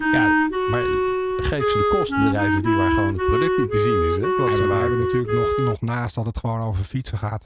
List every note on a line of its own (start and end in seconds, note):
0.00 0.49 D#4
0.49 1.54 F#4
1.57 2.08 G#4
2.08 2.34 C#4
2.34 2.60 D#4
2.61 3.13 E4
3.15 3.67 F#4
3.67 4.20 G#4
4.20 5.24 F#4
5.24 5.75 G#4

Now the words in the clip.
Ja, maar geef ze de kost bedrijven die waar gewoon het product niet te zien is. Hè? Wat Ja, ze we hebben natuurlijk nog, nog naast dat het gewoon over fietsen gaat,